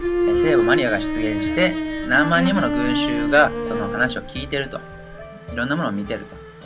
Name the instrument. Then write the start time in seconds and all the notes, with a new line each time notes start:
viola
0.00 F4
0.84 D#4
2.12 D4
2.33 C4
2.54 D4
3.36 A#3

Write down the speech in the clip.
聖母マリアが出現して、何万人もの群衆がその話を聞いてると。いろんなものを見てる